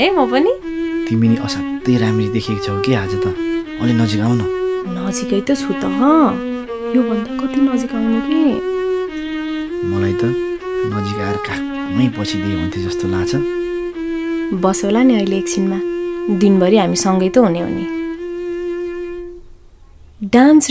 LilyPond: \new Staff \with { instrumentName = "viola" } { \time 4/4 \tempo 4 = 99 fis'4 e'4 cis'4 fis'4 | g'4 fis'8 e'8 dis'4 fis'4 | b4 cis'4 b4 ais4 | c'4 cis'4 fis'4 dis'4 |
f'4. fis'8 gis'4 cis'4 | dis'4 f'2 e'4 | f'1~ | f'4 e'4 f'2 | }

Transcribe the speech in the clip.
है म पनि। तिमी नि असाध्यै राम्री देखेको छौ कि आज त। अलि नजिक आऊ न नजिकै त छु त योभन्दा कति नजिक आउनु कि? मलाई त नजिक आएर काखमै बसिदिए हुन्थ्यो जस्तो लाग्छ। बस होला नि अहिले एकछिनमा। दिनभरि हामी सँगै त हुने हो नि। डान्स